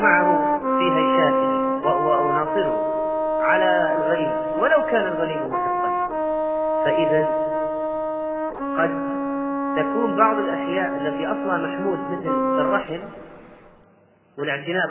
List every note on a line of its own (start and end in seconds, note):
0.00 0.60 D4
0.60 1.82 C4
1.82 2.43 F4
2.43 5.49 D#4
5.51 6.09 F4
6.09 8.54 D#4
8.57 12.23 C#4
12.23 12.84 C4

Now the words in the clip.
معه في هيشاته وأناصره على الغريب ولو كان الغريب محقا. فإذا قد تكون بعض الأشياء التي أصلها محمود مثل الرحم والاعتناء